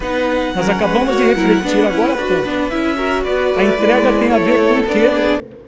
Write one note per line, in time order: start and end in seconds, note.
0.00 0.53 B3
0.00 0.55 D#4
0.00 0.53 B4
0.00 2.69 F#5
0.53 0.81 F#3
0.53 1.08 C#4
0.53 0.81 A#4
0.81 1.08 G#3
0.81 1.06 B4
1.06 1.35 A#3
1.06 1.35 F#4
1.06 1.33 C#5
1.35 1.62 F#3
1.35 1.62 E4
1.35 1.61 A#4
1.61 1.88 B3
1.61 1.90 D4
1.61 2.95 B4
1.88 2.15 C#4
1.88 2.18 E4
2.17 2.44 D4
2.17 2.44 F#4
2.44 2.71 B3
2.44 2.70 D4
2.69 3.26 C#4
2.69 2.96 E4
2.69 3.23 E5
2.95 3.77 F#4
2.95 3.22 A#4
3.23 3.54 B3
3.23 4.30 B4
3.23 4.29 D5
3.54 3.77 A3
3.77 4.30 G#3
3.77 4.86 E4
4.29 4.84 A3
4.29 5.11 A4
4.29 4.83 C#5
4.85 5.39 B3
4.85 5.40 D4
4.85 5.40 D5
5.13 5.40 G#4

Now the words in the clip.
Nós acabamos de refletir agora há pouco. A entrega tem a ver com o quê?